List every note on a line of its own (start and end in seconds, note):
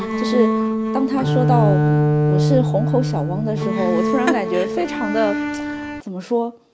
0.00 1.20 A3
1.21 3.60 D3
3.60 4.80 A3
4.83 6.01 D4